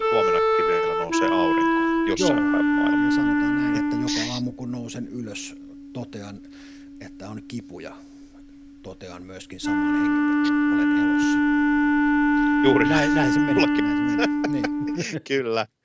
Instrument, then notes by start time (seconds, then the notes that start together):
clarinet
0.00 A4
1.09 E4
2.18 D4
4.29 C#4
9.62 D4